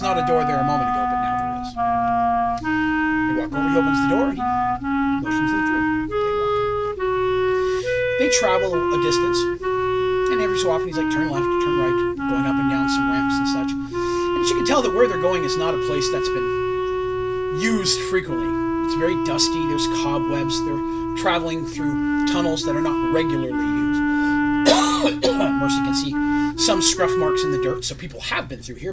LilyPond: \new Staff \with { instrumentName = "clarinet" } { \time 4/4 \tempo 4 = 69 b2 ais4 dis'4 | cis'4 b8 cis'8 dis'4 gis'4 | fis'4 b'4 f'4 fis'4~ | fis'8 dis'8 f'4 cis'2 |
f'4 fis'2.~ | fis'4 e'2.~ | e'4 d'4 e'4 d'4~ | d'4 cis'4 d'8 e'8 fis'4 | }